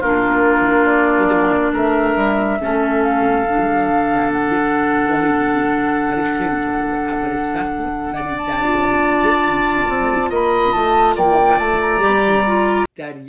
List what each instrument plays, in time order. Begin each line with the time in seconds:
0.00 bassoon A#3, clarinet D4, oboe F4, flute A#4
0.86 flute D5
1.72 bassoon A3, oboe A#4, flute E5
2.16 bassoon G3
2.60 bassoon A3, clarinet C#4, oboe A4
3.03 flute F5
3.46 bassoon D3, clarinet D4
4.32 flute F#5
8.15 oboe D5
8.37 flute A5
8.58 bassoon D4, clarinet F4
9.88 bassoon C4
10.29 bassoon A#3, oboe D#5, flute B5
10.72 bassoon A3, flute A5
11.15 bassoon A#3, oboe D5, flute G5
11.58 bassoon A3, flute A5
11.80 flute A#5
12.00 bassoon G3, clarinet G4
12.46 clarinet F4